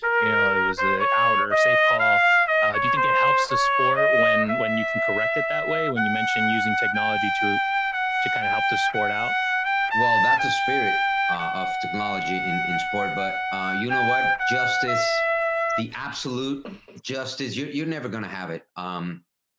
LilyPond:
\new Staff \with { instrumentName = "trumpet" } { \time 4/4 \tempo 4 = 121 ais'4. c''8 cis''4 dis''4 | f''4 dis''8 cis''8 c''4 cis''4 | dis''4 e''2. | fis''2 g''2 |
fis''4 g''4 fis''4. g''8 | a''4 g''2 fis''4~ | fis''1 | g''4 fis''4 e''2 | }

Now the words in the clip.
you know it was an out or safe call. Uh, do you think it helps the sport when when you can correct it that way? When you mention using technology to to kind of help the sport out. Well, that's the spirit uh, of technology in in sport. But uh, you know what, justice the absolute justice you're, you're never going to have it um,